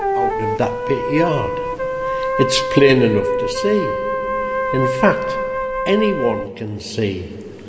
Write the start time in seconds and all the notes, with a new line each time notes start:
0.00 G4
0.29 A4
0.59 B4
1.77 C5
2.95 B4
3.53 C5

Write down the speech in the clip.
out of that pit yard. It's plain enough to see. In fact, anyone can see